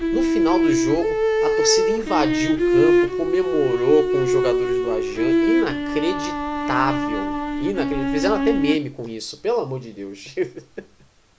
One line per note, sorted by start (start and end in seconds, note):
0.00 0.98 E4
0.98 2.01 A4
2.06 2.58 D#4
2.58 3.08 F4
3.08 5.14 F#4
5.16 5.67 E4
5.67 7.74 D4
7.74 8.76 C#4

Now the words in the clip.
No final do jogo, a torcida invadiu o campo, comemorou com os jogadores do Ajan, inacreditável. Inacreditável. Fizeram até meme com isso, pelo amor de Deus.